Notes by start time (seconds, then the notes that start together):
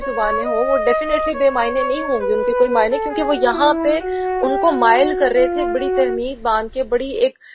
0.00 C#5
0.43 D#5
1.32 C#5
2.19 B4
2.90 A4
3.09 G#4
3.32 F#4
3.53 E4
3.99 F#4
4.42 G4
4.64 F#4
5.33 F4
5.77 F#4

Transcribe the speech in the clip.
जुबानें हो, वो डेफिनेटली बेमायने नहीं होंगी उनके कोई मायने, क्योंकि वो यहाँ पे उनको माइल कर रहे थे, एक बड़ी तहमीद बाँध के, बड़ी एक,